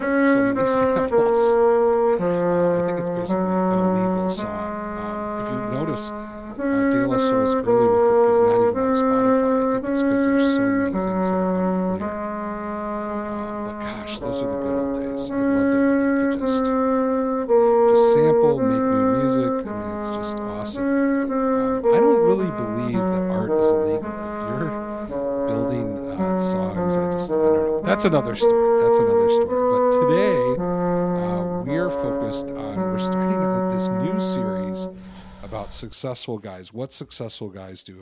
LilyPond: \new Staff \with { instrumentName = "bassoon" } { \time 4/4 \tempo 4 = 55 cis'8 c'8 ais4 f4 fis4 | gis2 cis'8 c'8 ais4 | c'4 cis'4 fis4 gis4~ | gis4 cis4 cis'4 c'4 |
ais4 c'4 gis4 cis'8 c'8 | ais8 gis8 fis8 dis8 gis4 cis4 | fis8 f8 dis8 gis8 ais4 b4 | f4 cis4 fis2 | }